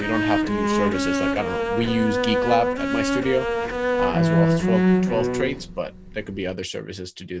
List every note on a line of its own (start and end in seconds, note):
0.00 0.46 D#4
0.47 0.92 G#3
0.92 1.36 C#4
1.36 1.83 A#3
1.86 2.77 B3
2.77 3.22 C#4
3.22 3.69 A#3
3.70 4.13 B3
4.13 4.59 E3
4.62 5.07 F#3
5.07 5.53 B2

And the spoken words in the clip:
You don't have to use services like i don't know we use GeekLab at my studio uh, as well as 12, 12 traits but there could be other services to do